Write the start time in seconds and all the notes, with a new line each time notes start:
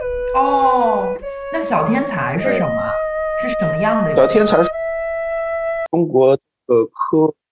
0.00 B4
1.20 C#5
2.37 D#5
4.71 E5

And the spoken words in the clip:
哦，那小天才是什么？是什么样的？小天才是中国的科